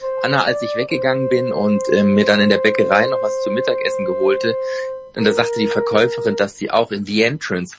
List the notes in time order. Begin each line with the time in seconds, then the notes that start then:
0.00 C5
0.44 D5
0.89 C5
5.16 A#4